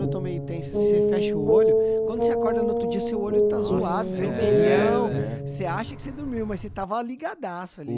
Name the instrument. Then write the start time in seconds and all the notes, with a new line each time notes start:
tuba
0.00 C#3
0.73 G#3
1.45 A3
2.18 A#3
3.30 G#3
3.68 F#3
4.39 G#3
5.11 C#3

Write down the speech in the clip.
eu tô meio tenso, assim, você fecha o olho, quando você acorda no outro dia, seu olho tá Nossa, zoado, é, vermelhão. é. Você acha que você dormiu, mas você tava ligadaço ali.